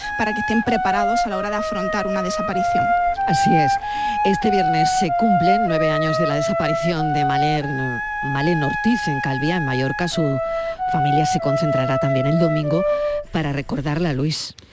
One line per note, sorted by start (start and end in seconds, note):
0.00 0.63 G#5
0.63 0.95 F#5
0.95 1.27 F5
1.28 2.51 D#5
2.51 3.14 F5
3.16 3.79 G5
3.80 4.42 G#5
4.42 5.05 F#5
5.06 5.67 F5
5.67 6.30 D#5
6.30 6.93 E5
6.95 7.58 F#5
7.60 10.11 G#5
10.11 10.75 E5
10.76 11.37 F#5
11.37 12.62 E5
12.62 13.25 D5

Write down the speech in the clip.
para que estén preparados a la hora de afrontar una desaparición. Así es. Este viernes se cumplen nueve años de la desaparición de Maler Malen Ortiz en Calvia, en Mallorca. Su familia se concentrará también el domingo para recordarle a Luis.